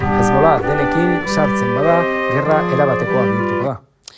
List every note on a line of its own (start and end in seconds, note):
0.00 0.57 G3
0.00 0.61 B3
0.00 0.61 D4
0.00 0.60 G4
0.60 1.22 B3
0.60 1.24 D4
0.60 1.22 G4
0.60 1.81 D5
1.23 1.85 G3
1.23 2.44 G4
1.23 1.83 B4
1.81 2.44 C4
1.81 3.04 C5
1.81 2.42 D#5
2.44 3.04 F3
2.44 3.05 G#4
2.44 3.66 D5
3.04 3.65 G3
3.04 3.35 G4
3.04 3.66 B4
3.35 3.65 F4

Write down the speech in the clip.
Hezbola denekin sartzen bada, gerra erabatekoa bihurtuko da.